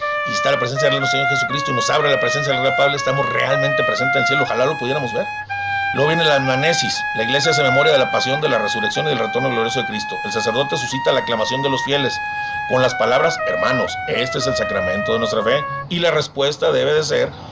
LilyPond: \new Staff \with { instrumentName = "trumpet" } { \time 4/4 \tempo 4 = 121 d''4. dis''8 f''4 cis''4 | dis''4 f''4 cis''4 dis''4 | f''4 gis''2 g''4 | gis''4 g''4 gis''4 f''4 |
g''4 gis''4 g''2 | gis''2 ais''2 | gis''2 fis''4 dis''4 | fis''8 e''8 dis''2 cis''4 | }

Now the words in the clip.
y está la presencia del Señor Jesucristo y nos abre la presencia del Rey Pablo, estamos realmente presentes en el cielo. Ojalá lo pudiéramos ver. Luego viene la ananesis. La iglesia hace memoria de la pasión, de la resurrección y del retorno glorioso de Cristo. El sacerdote suscita la aclamación de los fieles con las palabras, hermanos, este es el sacramento de nuestra fe. Y la respuesta debe de ser